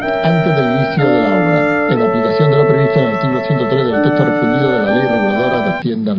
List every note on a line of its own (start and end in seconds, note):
0.00 0.98 C#4
0.00 0.98 A#4
0.00 0.97 E5
0.00 0.98 G5
0.98 1.95 D4
0.98 4.85 A4
0.98 1.95 D5
0.98 1.95 F5
1.96 3.90 A3
1.96 3.89 C#5
1.96 3.89 E5
3.89 4.64 D4
3.89 5.82 D5
3.89 4.86 F#5
4.64 4.88 C#4
4.86 5.82 B3
4.86 5.33 D4
4.86 5.82 G5
5.33 5.82 E4